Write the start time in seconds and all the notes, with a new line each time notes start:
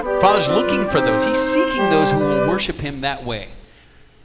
0.00 B3 G4 D5
0.43 C4 F4 B4
0.67 G3
0.86 C4 D#4 G4 C5
1.34 C5
1.75 G3 G4 G5
2.18 B4 D5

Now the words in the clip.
Father's looking for those. He's seeking those who will worship him that way.